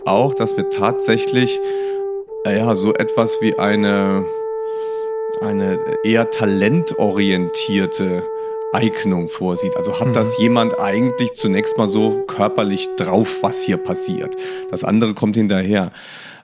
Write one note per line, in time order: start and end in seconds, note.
0.00 2.27 G4
2.27 9.53 A4
9.53 11.35 B4
11.38 11.82 A4
11.82 12.27 G4
12.27 15.00 F#4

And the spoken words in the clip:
auch, dass wir tatsächlich äh, ja so etwas wie eine eine eher talentorientierte Eignung vorsieht. Also hat mhm. das jemand eigentlich zunächst mal so körperlich drauf, was hier passiert. Das andere kommt hinterher.